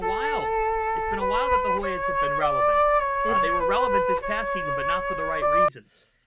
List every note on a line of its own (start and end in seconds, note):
0.01 1.19 A4
1.19 1.79 B4
1.81 2.41 C#5
2.41 2.99 D5
2.99 3.59 C#5
3.59 4.19 B4
4.21 5.41 C#5
5.41 5.68 D5